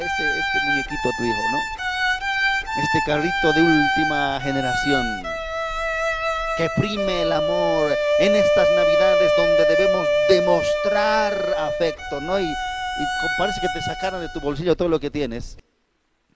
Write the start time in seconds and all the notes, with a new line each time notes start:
0.00 G5
0.89 A5
1.78 F#5
2.20 G5
2.66 A5
3.08 G5
4.39 F#5
5.23 E5
6.96 D5
11.98 F#5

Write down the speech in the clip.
este, este muñequito a tu hijo, ¿no? Este carrito de última generación que prime el amor en estas navidades donde debemos demostrar afecto, ¿no? Y, y parece que te sacaran de tu bolsillo todo lo que tienes